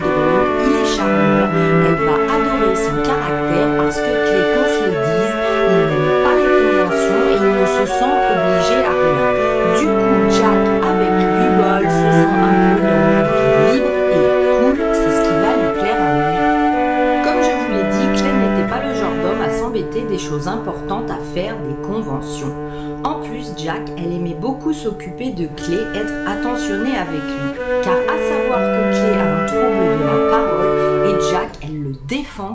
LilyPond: <<
  \new Staff \with { instrumentName = "flute" } { \time 4/4 \tempo 4 = 61 d''4 e''2 fis''4~ | fis''4 e''4 d''4 e''4 | fis''8 e''8 d''4 e''4 fis''4 | g''4 e''4 d''4 e''4 |
fis''2 e''2 | fis''1~ | fis''1~ | fis''4 e''4. d''4. | }
  \new Staff \with { instrumentName = "clarinet" } { \time 4/4 fis'4 b'8 g'8 a'2 | d''4 cis''4. b'8 ais'8 b'8 | cis''4 b'4 a'2 | g'8 a'8 b'2 a'4~ |
a'4 b'2 a'4~ | a'1~ | a'1 | b'2 a'2 | }
  \new Staff \with { instrumentName = "viola" } { \time 4/4 d'2 cis'4 d'4 | a'4. g'8 fis'4 g'4 | fis'2 cis'4 dis'4 | e'4. g'8 fis'4 e'4 |
d'2. cis'4 | d'1~ | d'1~ | d'2 cis'4 fis'4 | }
  \new Staff \with { instrumentName = "cello" } { \time 4/4 b8 a8 g8 e8 a4 d4 | d'4 a4 b8 d'8 cis'8 b8 | ais4 b8 a8 g4 fis4 | e8 fis8 g8 a8 b4 cis'4 |
d'4 b4 g4 a4 | d1~ | d2 d'4. cis'8 | b8 a8 g4 a4 d4 | }
>>